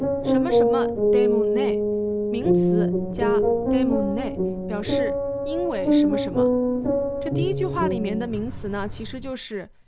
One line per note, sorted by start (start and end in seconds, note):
0.00 0.24 C#4
0.26 0.49 C4
0.49 0.96 A#3
0.96 2.42 G#3
2.44 2.91 F3
2.91 3.15 F#3
3.19 3.42 G#3
3.42 3.65 A#3
3.65 3.90 C4
3.90 4.37 C#4
4.37 4.85 F#3
4.88 5.85 C#4
5.85 6.09 D4
6.09 6.33 C#4
6.35 6.83 B3
6.84 7.31 C#4
7.31 7.79 C#3
7.79 8.28 F#3